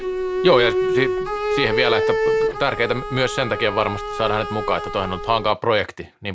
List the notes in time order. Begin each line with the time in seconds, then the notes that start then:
0.00 F#4
1.26 G#4
1.67 A4
2.53 G#4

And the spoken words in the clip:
Joo, ja si- siihen vielä, että tärkeää myös sen takia varmasti saada hänet mukaan, että tuohan on ollut hankaa projekti, niin